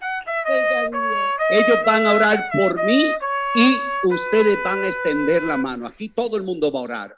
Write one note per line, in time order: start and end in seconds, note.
0.00 0.23 F#5
0.26 0.44 E5
0.44 0.90 D#5
0.92 1.38 C#5
1.38 1.83 D#5
1.83 2.29 E5
2.30 2.50 F#5
2.50 2.73 E5
2.76 3.20 D#5
3.20 4.10 C#5
4.10 5.70 B4